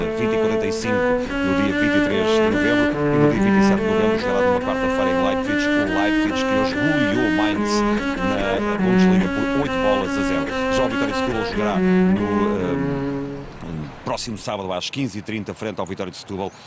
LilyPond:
\new Staff \with { instrumentName = "cello" } { \time 4/4 \tempo 4 = 143 a2 b4 cis'4 | d'4 a4 d'4 d4 | g4 a4 b4 c'4~ | c'4 d'4 dis'4 c'4 |
d'4 dis'4 gis4 cis'8 c'8 | ais8 gis8 fis4 cis'4 c'4 | cis'4 c'4 cis'8 c'8 ais8 gis8 | fis4 gis4 cis2 | }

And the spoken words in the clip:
20h45, no dia 23 de novembro. E no dia 27 de novembro jogará numa quarta-feira em Leipzig, o Leipzig Leipzig, que hoje goleou Mainz na Bundesliga por 8 bolas a 0. Já o Vitória de Setúbal jogará no... Um, próximo sábado às 15h30 frente ao Vitória de Setúbal.